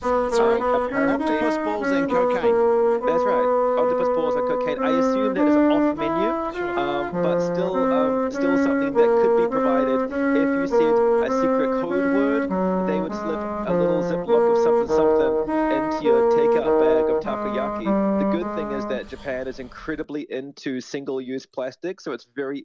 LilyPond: \new Staff \with { instrumentName = "bassoon" } { \time 4/4 \tempo 4 = 101 b8 ais8 b8 cis'8 dis'4 cis'8 b8 | ais4 b2. | c'4 d'4 e'4 f'4 | f4 c'4 cis'4 ais4 |
c'4 cis'4 ais4 c'4 | cis'4 fis4 gis4 f4 | ais4 dis4 dis'4 ais4 | dis4 gis4 g4 gis4 | }